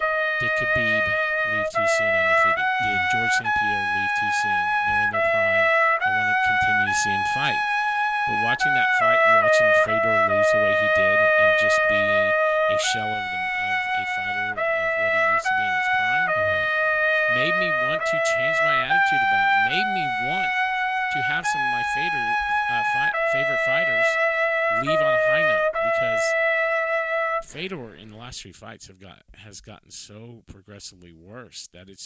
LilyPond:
\new Staff \with { instrumentName = "trumpet" } { \time 4/4 \tempo 4 = 70 dis''2 e''4 fis''4 | gis''2 e''4 fis''4 | gis''2 fis''8 e''8 dis''8 e''8 | dis''2. fis''4~ |
fis''4 e''4 fis''4 dis''4~ | dis''4 e''4 g''4 fis''4~ | fis''4 gis''2 e''4~ | e''4 dis''4 e''2 | }